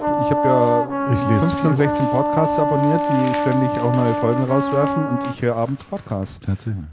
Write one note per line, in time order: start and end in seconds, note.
0.00 0.88 D4
0.88 1.77 C#4
1.81 4.47 D4
4.47 5.36 C#4